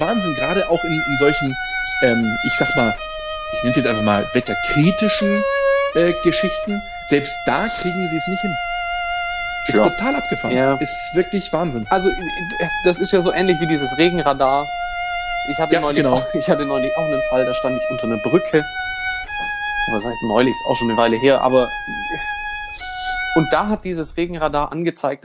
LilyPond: \new Staff \with { instrumentName = "violin" } { \time 4/4 \tempo 4 = 81 dis''4 f''4 fis''4 f''4 | dis''2 f''8 dis''8 cis''4 | dis''4 f''2.~ | f''1 |
fis''8 gis''4 fis''2 f''8~ | f''4. dis''2~ dis''8~ | dis''4 fis''4 gis''4 ais''4~ | ais''4 gis''4.~ gis''16 fis''4~ fis''16 | }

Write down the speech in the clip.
Wahnsinn, gerade auch in, in solchen, ähm, ich sag mal, ich nenne es jetzt einfach mal wetterkritischen äh, Geschichten. Selbst da kriegen sie es nicht hin. Ist Ja. total abgefahren. Ja. Ist wirklich Wahnsinn. Also, äh, das ist ja so ähnlich wie dieses Regenradar. Ich hatte, Ja, neulich, genau. auch, ich hatte neulich auch einen Fall, da stand ich unter einer Brücke. Was heißt neulich? Ist auch schon eine Weile her, aber. Und da hat dieses Regenradar angezeigt,